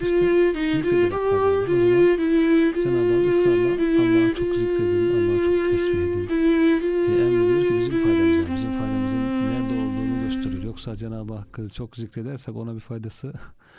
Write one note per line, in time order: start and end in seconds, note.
0.00 0.54 F4
0.54 0.81 D#4
0.83 1.10 F4
1.11 1.65 G4
1.67 2.18 F4
2.18 2.72 E4
2.74 3.78 F4
3.78 4.33 E4
4.36 6.27 F4
6.29 6.81 E4
6.81 7.90 F4
7.91 8.45 E4
8.46 10.64 C4